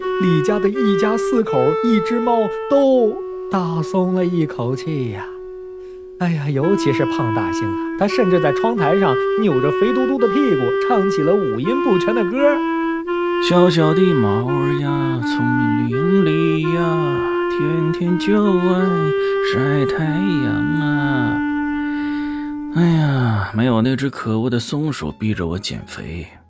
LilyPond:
\new Staff \with { instrumentName = "clarinet" } { \time 4/4 \tempo 4 = 84 fis'4 g'4 a'2 | fis'1~ | fis'4~ fis'16 e'2 fis'8.~ | fis'16 g'4 fis'4 g'4.~ g'16~ |
g'16 f'4 e'4 f'4 g'8.~ | g'16 f'8 e'8 d'4 g'4 f'8.~ | f'4~ f'16 dis'8 f'8 g'4.~ g'16 | d'1 | }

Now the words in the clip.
李家的一家四口、一只猫都大松了一口气呀。哎呀，尤其是胖大星啊，他甚至在窗台上扭着肥嘟嘟的屁股，唱起了五音不全的歌。小小的猫儿呀，聪明伶俐呀，天天就爱晒太阳啊。哎呀，没有那只可恶的松鼠逼着我减肥，